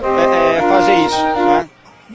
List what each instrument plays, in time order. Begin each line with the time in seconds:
0.00 double bass C4, saxophone G4 C5, flute D#5
0.55 double bass D4, saxophone F4 A#4, flute F5
1.09 double bass D#4, saxophone D#4, flute G5
1.34 double bass D4, saxophone F4, flute F5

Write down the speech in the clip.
é, é, fazer isso. Né?